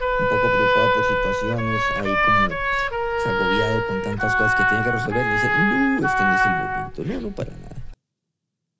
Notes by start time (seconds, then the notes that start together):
0.00 B4
1.57 C#5
2.04 D5
2.50 C#5
2.91 A#4
4.18 F#4
5.10 G#4
6.01 F#4